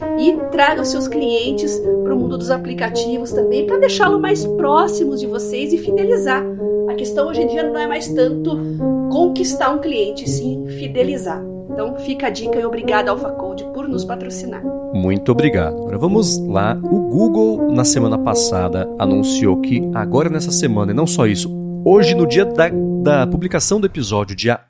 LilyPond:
\new Staff \with { instrumentName = "tuba" } { \time 4/4 \tempo 4 = 82 dis'8 cis'8 c'8 ais8 gis8 g8 f4 | ais8 gis8 g8 dis8 gis2 | g4 gis4 ais4 dis4 | c'4 cis'4 cis4 fis4 |
cis'4 ais8 b8 cis'4 fis4 | cis'4 ais4 f4 f'8 e'8 | d'8 c'8 ais4 c'4 f4~ | f2 ais4 f4 | }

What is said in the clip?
e traga os seus clientes para o mundo dos aplicativos também, para deixá-lo mais próximos de vocês e fidelizar. A questão hoje em dia não é mais tanto conquistar um cliente, sim fidelizar. Então fica a dica e obrigada AlphaCode por nos patrocinar. Muito obrigado. Agora vamos lá. O Google, na semana passada, anunciou que agora nessa semana, e não só isso, hoje, no dia da, da publicação do episódio, dia